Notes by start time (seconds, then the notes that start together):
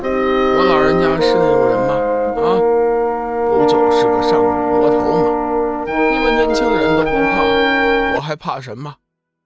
0.00 C4 D#4 G4 D#5
1.17 A#3 C5 F5
1.73 G#3
2.34 A#3 A#4
3.52 D4
5.86 D#3 D#4 G5
6.46 G#4 F5
7.04 C#4 A#4 G5